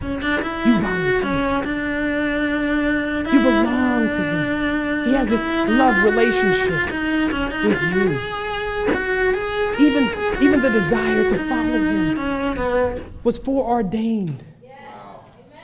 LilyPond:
\new Staff \with { instrumentName = "cello" } { \time 4/4 \tempo 4 = 148 cis'8 d'8 e'4 fis'4 cis'4 | d'1 | e'4 d'2.~ | d'4 e'4 dis'8 f'8 fis'4~ |
fis'8 f'8 dis'4 cis'8 dis'8 f'8 fis'8 | gis'2 fis'4 gis'4 | ais'4 gis'8 fis'8 f'4 fis'4 | dis'2 cis'4 b4 | }